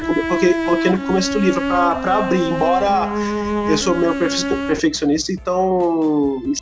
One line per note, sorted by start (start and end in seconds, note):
0.00 0.95 E4
0.96 1.91 C#4
1.91 2.86 C4
2.87 3.80 G#3
3.80 4.75 C#4